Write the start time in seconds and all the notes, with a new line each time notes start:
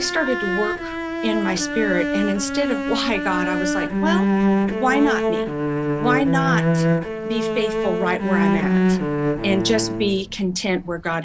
0.00 F4
0.78 E4
1.57 D4
2.35 C#4
3.12 D4
3.90 G3
4.70 A3
5.47 D3
6.24 E3
7.03 A3
8.19 G3
8.60 F#3
8.99 D3
9.36 A2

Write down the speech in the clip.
started to work in my spirit and instead of why god i was like well why not me why not be faithful right where I'm at and just be content where God